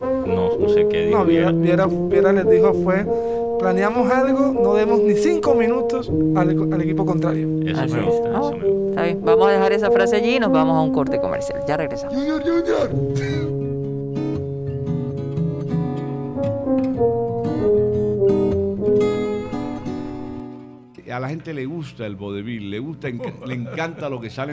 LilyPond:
\new Staff \with { instrumentName = "tuba" } { \time 4/4 \tempo 4 = 99 c'8 ais8 gis4 e4 f8 g8 | a8 f8 ais4. b8 c'8 ais8 | gis4 ais4 dis2~ | dis4~ dis16 ais4 g4 a8.~ |
a16 ais4 c'4 cis'4.~ cis'16~ | cis'4~ cis'16 cis2~ cis8.~ | cis2. cis'8 c'8 | ais4 gis4 g4 gis4 | }